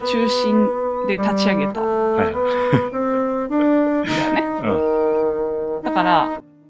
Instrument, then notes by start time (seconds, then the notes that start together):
bassoon
0.00 B3
1.17 G3
1.73 A3
2.32 B3
2.91 C4
3.49 D4
4.06 D#4
4.64 D#3
5.82 D#4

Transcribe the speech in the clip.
中心で立ち上げたはいはい。んだよね。うん。だから、